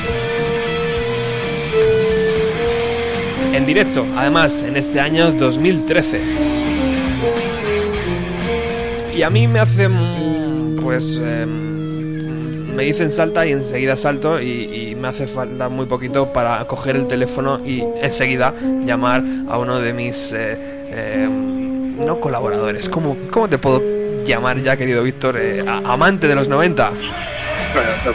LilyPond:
\new Staff \with { instrumentName = "tuba" } { \time 4/4 \tempo 4 = 71 ais2 a4 ais4 | c'4 d'4 dis'4. d'8 | c'8 ais8 gis8 f8 ais4 ais,4 | dis2. gis4~ |
gis2. cis'4 | b4 ais4 c'4 cis'4~ | cis'4 c'4 ais8 gis8 fis4 | gis4 cis4 g4 gis4 | }